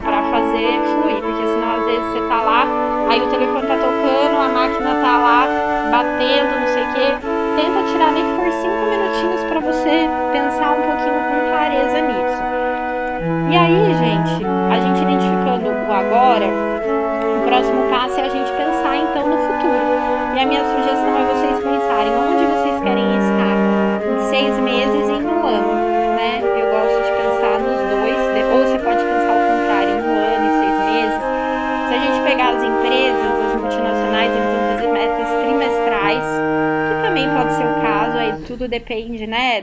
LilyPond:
<<
  \new Staff \with { instrumentName = "flute" } { \time 4/4 \tempo 4 = 50 a'8 b'8 cis''4 d''4 e''4 | fis''4 gis''4 a''2 | fis''2. gis''4 | fis''4 e''2 fis''4 |
gis''4 fis''4 f''4 dis''4~ | dis''4 f''4 d''4 dis''4 | f''4 g''4 gis''4 g''4 | f''2 g''2 | }
  \new Staff \with { instrumentName = "clarinet" } { \time 4/4 e'4 a'4. gis'8 a'4~ | a'4 b'4 a'4 cis''4 | b'1 | a'4 b'4 a'8 g'8 cis''4 |
b'4 a'8 gis'4. ais'4 | gis'4 f'4 ais'4 c''4 | ais'2 c''4 g'4 | c''4 ais'2. | }
  \new Staff \with { instrumentName = "saxophone" } { \time 4/4 cis'8 d'8 e'4 d'4 e'4 | d'2 e'2 | dis'2. e'8 dis'8 | cis'4 b8 e'8 cis'4 fis'8 e'8 |
d'4 dis'4 cis'2 | c'4 dis'8 f'8 g'2 | f'4 dis'2.~ | dis'4 d'4 dis'4 d'4 | }
  \new Staff \with { instrumentName = "cello" } { \time 4/4 a2 b4 cis'4 | d'4 b4 cis'4 a4 | b2. e4 | fis4 gis4 a4 ais4 |
b4 c'4 cis'4 g4 | gis4 a4 ais4 c'4 | d'4 dis'4 c'4 ais4 | gis4 ais4 dis2 | }
>>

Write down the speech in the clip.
para fazer fluir, porque senão às vezes você tá lá, aí o telefone tá tocando, a máquina tá lá batendo, não sei o quê. Tenta tirar nem que for cinco minutinhos para você pensar um pouquinho com clareza nisso. E aí, gente, a gente identificando o agora, o próximo passo é a gente pensar então no futuro. E a minha sugestão é vocês pensarem onde vocês querem estar em seis meses e em um ano, né? Eu gosto de pensar nos dois, ou você pode pensar o contrário, em um ano e seis meses. Se a gente pegar as empresas, as multinacionais, eles vão fazer metas trimestrais que também pode ser o caso, aí tudo depende, né,